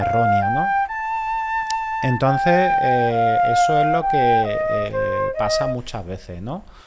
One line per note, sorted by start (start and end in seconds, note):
0.00 0.42 F5
0.42 0.86 G5
0.87 2.22 A5
2.22 3.10 G5
3.10 4.00 F5
4.00 4.44 G5
4.44 4.88 D#5
4.92 5.34 C5
5.34 5.79 D#5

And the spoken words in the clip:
errónea, ¿no? Entonces, eh, eso es lo que eh, pasa muchas veces, ¿no?